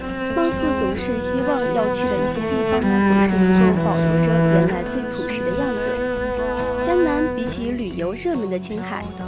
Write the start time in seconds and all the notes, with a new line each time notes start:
0.00 C4
0.98 B3
2.35 A3
2.82 G3
3.29 F#3
3.74 E3
4.71 B3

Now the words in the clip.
貌似总是希望要去的一些地方呢，总是能够保留着原来最朴实的样子。甘南比起旅游热门的青海，